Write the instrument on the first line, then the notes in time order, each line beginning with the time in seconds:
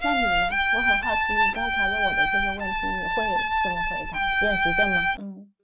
violin
0.00 F5
0.50 G5
1.02 A5
1.55 G5
2.60 A5
4.13 G5